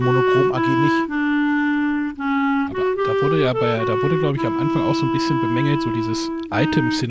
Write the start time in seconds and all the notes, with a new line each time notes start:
0.00 F#4
0.53 E4
1.07 D4
2.15 C#4
2.71 F#4
2.95 G4
3.51 A4
3.76 F#4
4.35 E4
6.48 D#4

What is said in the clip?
Monochrom AG nicht. Aber da wurde ja bei, da wurde, glaube ich, am Anfang auch so ein bisschen bemängelt, so dieses Items hin